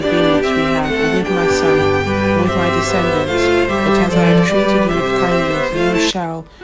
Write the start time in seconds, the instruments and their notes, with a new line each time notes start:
0.00 cello B3, viola D4, violin G4 D5
0.42 cello C4, viola C4, violin E5
0.82 cello A3, violin A4 F#5
1.20 viola D4, violin G4 G5
1.27 cello B3
2.04 cello G3, viola G4, violin B4
2.46 cello C4, violin C5 E5
2.86 cello B3
3.26 cello A3, viola F4, violin F5
3.68 cello G3, viola G4, violin E5
4.08 cello F3, viola A4, violin D5
4.47 cello G3, viola G4, violin B4
4.88 cello C3, violin C5 E5
5.30 cello C4
5.52 cello B3
5.72 cello A3, viola F4, violin F5
5.92 viola E4, violin A5